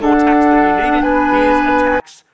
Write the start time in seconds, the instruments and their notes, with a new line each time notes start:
0.00 bassoon D4, clarinet D4, oboe A4, flute F#5
1.01 bassoon B3, oboe B4, flute G#5